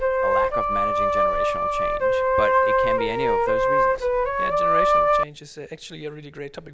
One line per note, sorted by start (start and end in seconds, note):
0.00 0.50 C5
0.50 2.00 D5
2.00 2.97 C5
2.97 3.46 A#4
3.46 3.96 C5
4.00 4.25 B4
4.25 4.50 C#5
4.50 5.23 D5